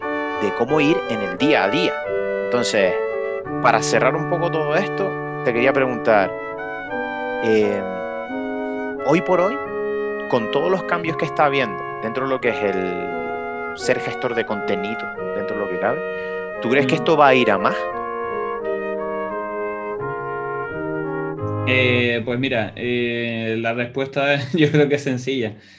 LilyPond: <<
  \new Staff \with { instrumentName = "trumpet" } { \time 4/4 \tempo 4 = 87 d''4 g''4 fis''4 e''4~ | e''4 d''2.~ | d''4 e''8 fis''8 g''4 fis''4~ | fis''4 e''4 dis''2 |
cis''2 f''2 | fis''4 f''4 dis''2~ | dis''4 f''8 dis''8 cis''4 dis''8 cis''8 | c''4 ais'2 gis'4 | }
  \new Staff \with { instrumentName = "horn" } { \time 4/4 a'4 b'8 cis''8 d''2 | cis''4 a'2.~ | a'2 b'4 cis''4 | gis'1~ |
gis'2 cis''2~ | cis''1 | c''8 ais'8 c''4 ais'2 | gis'2 g'4 dis'4 | }
  \new Staff \with { instrumentName = "trombone" } { \time 4/4 fis'4 g'4 a'4 b'4 | a'8 g'8 fis'2.~ | fis'4 e'4 d'4 e'4 | dis'4 cis'2 c'4 |
f'2 gis'2 | fis'4 gis'4 ais'2 | gis'8 fis'8 f'2 dis'4~ | dis'4 f'4 dis'8 cis'8 c'4 | }
  \new Staff \with { instrumentName = "tuba" } { \time 4/4 d'8 cis'8 b4 a4 g4 | a4 d2. | d'4 cis'4 b4 ais4 | c'4 cis'4 gis2 |
cis2 cis'4 b4 | ais4 gis4 fis2 | gis4 a4 ais8 gis8 g4 | gis4 cis4 dis4 gis,4 | }
>>